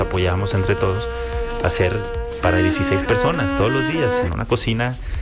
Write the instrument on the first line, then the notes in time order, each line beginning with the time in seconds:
cello
0.00 A#3
2.44 D#4
2.73 C#4
3.04 B3
3.34 C#4
3.65 D#4
3.94 B3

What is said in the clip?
apoyábamos entre todos. Hacer para 16 personas todos los días en una cocina